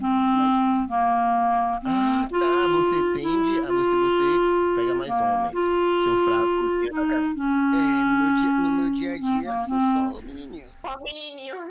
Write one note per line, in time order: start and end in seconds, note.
0.00 0.88 C4
0.88 1.80 A#3
1.81 2.27 C4
2.30 3.20 F4
3.20 3.66 E4
3.66 5.05 F4
5.05 5.51 A#3
5.52 6.89 F4
6.89 7.35 D#4
7.35 9.19 C#4
9.19 9.42 C4
9.43 9.66 A#3
9.66 10.12 C4